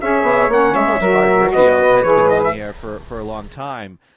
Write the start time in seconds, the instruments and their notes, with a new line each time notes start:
0.00 bassoon C#4, saxophone G#4, flute C#5, trumpet E5
0.22 bassoon B3
0.48 bassoon A#3, saxophone C#4, trumpet F#5
0.74 bassoon G#3, trumpet E5
0.99 bassoon F#3, saxophone F#4, flute A#4
1.52 bassoon B3, flute B4, trumpet D#5
2.02 bassoon E3, saxophone G#4, trumpet C#5
2.28 trumpet D#5
2.43 trumpet E5